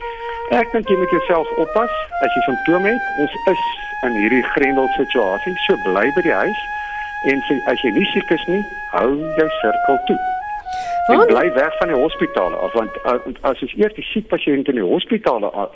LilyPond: \new Staff \with { instrumentName = "flute" } { \time 4/4 \tempo 4 = 144 ais'2 c''4 ais'4 | dis''4 f''4 g''2 | ais''4 gis''2 g''4 | gis''1~ |
gis''1~ | gis''2 dis''4 f''4 | fis''4 gis''8 fis''8 f''4 dis''4~ | dis''4 cis''2. | }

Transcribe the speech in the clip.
Ek dink jy moet jouself oppas as jy simptome het. Ons is in hierdie grendel situasie, so bly by die huis en sê as jy nie siek is nie, hou jou sirkel toe. Want bly weg van die hospitale af want as jy eers die siek pasiënte in die hospitale